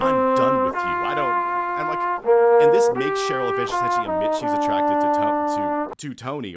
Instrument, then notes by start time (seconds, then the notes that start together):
trombone
0.00 C4
0.73 F4
2.24 A#3
2.95 G4
3.70 F4
4.05 D#4
4.41 D4